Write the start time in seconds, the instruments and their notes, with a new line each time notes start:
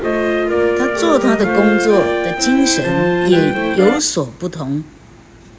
0.00 double bass A3, viola F4, clarinet C5, trumpet D#5
0.47 double bass A#3, clarinet A#4, trumpet D5
0.92 double bass A3, viola G4
1.18 double bass G3, trumpet D#5
1.41 double bass A3, viola F4, clarinet C5, trumpet F5
1.89 double bass A#3, clarinet D5, trumpet G5
2.36 double bass C4, viola E4, clarinet C5
2.83 double bass F3, viola F4, trumpet A5
3.31 double bass G3, clarinet B4, trumpet G5
3.53 double bass A3, viola E4, clarinet C5
3.77 double bass B3, viola D4, clarinet D5, trumpet F5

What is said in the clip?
他做他的工作的精神也有所不同。